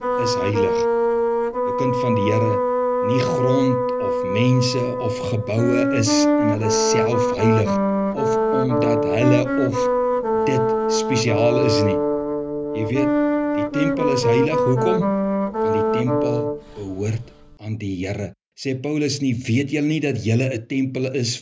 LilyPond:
\new Staff \with { instrumentName = "bassoon" } { \time 4/4 \tempo 4 = 116 b4 ais2 b4~ | b1~ | b2~ b8. cis'4 d'16~ | d'8. a4 b8 a8 g4 a16~ |
a8. d4 d'8 cis'8 b4 a16~ | a4.~ a16 d2~ d16~ | d4 d'4. cis'8 b8 ais8 | b8 a8 g4 a4 d4 | }